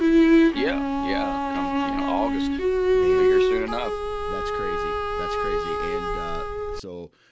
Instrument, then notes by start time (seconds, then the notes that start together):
viola
0.00 E4
0.54 C#4
2.58 F#4
3.68 G#4